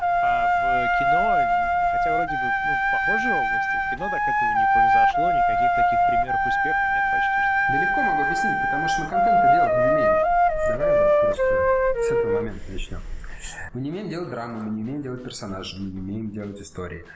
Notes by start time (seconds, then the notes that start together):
0.00 F5
2.26 G5
3.99 G#5
4.55 G5
5.12 F5
6.26 G5
9.10 F5
9.66 D#5
10.23 F5
10.48 D#5
10.78 D5
11.37 C5
11.93 A#4